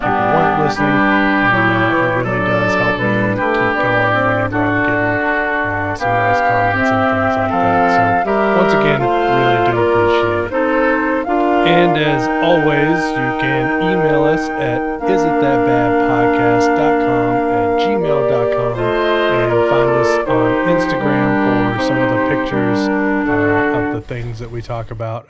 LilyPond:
<<
  \new Staff \with { instrumentName = "flute" } { \time 4/4 \tempo 4 = 80 g'4 b'4 cis''4 d''4 | b'4 d''4 a'2 | f''4 e''4 f''4 e''4 | f''4 d''4 c''4 f''4 |
g''1 | f''1 | d''4 dis''4 d''4 c''4 | ais'4 c''4 ais'4 a'4 | }
  \new Staff \with { instrumentName = "oboe" } { \time 4/4 d'4 g'2 a'4~ | a'8 g'4. fis'2 | g'2 a'4 ais'4 | c''4 ais'4 a'4 ais'4~ |
ais'1~ | ais'1~ | ais'4 c''4 ais'8 a'8 g'4~ | g'2. fis'4 | }
  \new Staff \with { instrumentName = "clarinet" } { \time 4/4 b4 d'4 e'4 d'4~ | d'1~ | d'4 c'2 g'4 | f'2 dis'4 f'4 |
dis'1 | d'1 | g'4 f'2 dis'4 | d'4 dis'4 d'2 | }
  \new Staff \with { instrumentName = "bassoon" } { \time 4/4 g,4 g4 fis8 e8 fis4 | g8 a8 b8 c'8 d'2 | b4 c'4 f4 g4 | a4 ais4 c'4 d'4 |
dis'2 dis2 | ais1~ | ais4 a4 ais4 dis8 f8 | g4 c4 g4 d4 | }
>>